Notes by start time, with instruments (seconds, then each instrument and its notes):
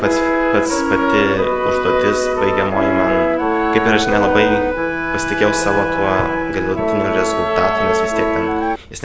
0.00 bassoon E4, clarinet E4, oboe G#4, flute B4
0.68 bassoon C#4, oboe A#4, flute C#5
1.36 bassoon B3, clarinet F#4, oboe B4, flute D#5
2.36 oboe A4
2.69 bassoon C#4, clarinet E4, oboe G#4, flute E5
3.05 bassoon B3
3.37 bassoon A3, oboe C#5, flute F#5
4.05 bassoon B3, clarinet D#4, oboe B4
4.73 bassoon E3, clarinet E4, flute G#5
6.74 bassoon A3, oboe C#5, flute E5
7.42 clarinet A4
8.10 clarinet E4
8.45 flute F#5
8.60 flute G5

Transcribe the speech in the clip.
pats, pats pati užduotis baigiamoji man, kaip ir aš nelabai pasitikėjau savo tuo galutiniu rezultatu, nes vis tiek ten jis